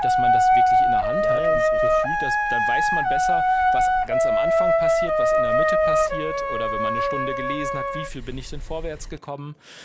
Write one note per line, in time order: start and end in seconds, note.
0.00 1.01 F#5
1.01 2.03 D#5
2.03 3.03 G#5
3.03 4.04 F#5
4.08 5.06 E5
5.06 6.08 D#5
6.08 8.12 C#5